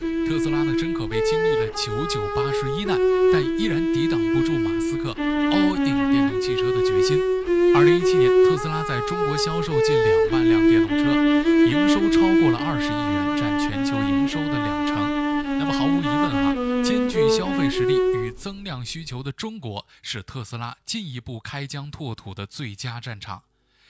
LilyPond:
\new Staff \with { instrumentName = "viola" } { \time 4/4 \tempo 4 = 105 e'2 a'4 gis'4~ | gis'4 fis'4 e'2~ | e'4 d'4 cis'4 fis'4~ | fis'4 f'4 fis'4 gis'4~ |
gis'4 a'4 e'4 d'4 | e'8 d'8 e'4 d'2 | cis'4 d'2 cis'4 | d'8 cis'8 b4 a8 cis'8 fis'4 | }